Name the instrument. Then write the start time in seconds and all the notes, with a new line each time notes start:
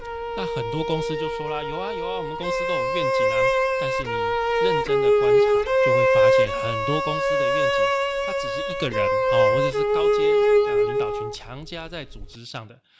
violin
0.00 A#4
2.42 C5
4.05 A#4
4.86 G#4
5.66 C5
6.46 C#5
8.91 C5
9.71 G#4